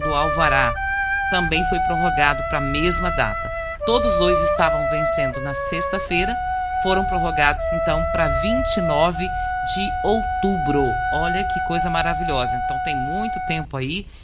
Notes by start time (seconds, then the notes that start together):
0.00 D5
0.74 G5
1.53 F#5
2.26 E5
3.80 D5
4.55 E5
5.32 C#5
6.08 F#5
7.56 E5
9.12 F#5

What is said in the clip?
do alvará. Também foi prorrogado para a mesma data. Todos dois estavam vencendo na sexta-feira foram prorrogados então para 29 de outubro. Olha que coisa maravilhosa. Então tem muito tempo aí